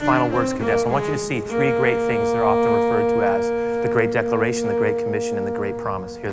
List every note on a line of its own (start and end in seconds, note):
0.00 0.30 D4
0.30 0.60 C4
0.61 0.90 A#3
0.90 1.49 G#3
1.49 6.29 A#3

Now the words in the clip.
final words condensed. I want you to see three great things they're often referred to as the Great Declaration, the Great Commission, and the Great Promise. Here